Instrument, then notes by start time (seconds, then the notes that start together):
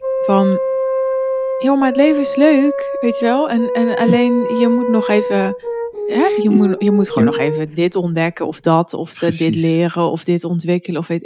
horn
0.00 C5
1.79 C#5
3.55 B4
5.63 A#4
5.94 G#4
6.48 F#4
6.77 G#4
7.09 A#4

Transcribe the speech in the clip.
van joh, maar het leven is leuk, weet je wel. En, en alleen je moet nog even, hè, je, moet, je moet gewoon Ja. nog even dit ontdekken of dat, of de- dit leren of dit ontwikkelen of weet